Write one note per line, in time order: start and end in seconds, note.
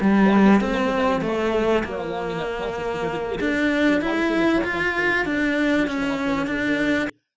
0.00 0.60 G3
0.60 1.21 C4
1.21 1.83 A3
1.84 3.39 A#3
3.40 4.01 D4
4.01 4.63 E4
4.64 5.25 F4
5.25 5.87 D4
5.87 6.46 C#4
6.46 7.08 D4